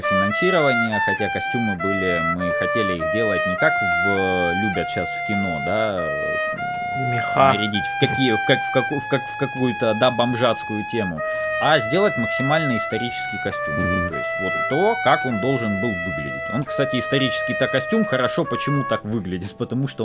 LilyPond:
\new Staff \with { instrumentName = "trumpet" } { \time 4/4 \tempo 4 = 101 d''8 e''8 f''8 a''8 g''4 e''4 | d''4 dis''4 f''4 g''4 | f''2 dis''4 f''4~ | f''4 g''2 gis''4~ |
gis''2~ gis''8. dis''4 e''16~ | e''4.~ e''16 fis''4 d''4 e''16~ | e''8. fis''4 e''2~ e''16 | dis''2. cis''4 | }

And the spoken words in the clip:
финансирование, хотя костюмы были, мы хотели их делать не как в любят сейчас в кино, да, Меха. нарядить в какие в как в какую в как в какую-то да бомжатскую тему, а сделать максимально исторический костюм. Мгм. То есть вот то, как он должен был выглядеть. Он, кстати, исторический-то костюм хорошо почему так выглядит, потому что